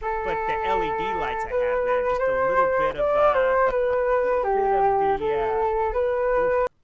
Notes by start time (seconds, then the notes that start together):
0.01 A4
1.50 B4
2.18 C5
2.97 D5
3.34 C5
3.70 B4
4.43 G4
5.20 A4
5.93 B4